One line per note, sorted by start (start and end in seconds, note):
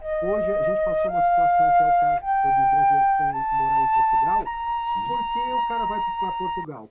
0.00 1.08 D#5
1.08 2.19 F5
2.21 3.32 G5
3.32 4.43 A5
4.44 6.65 A#5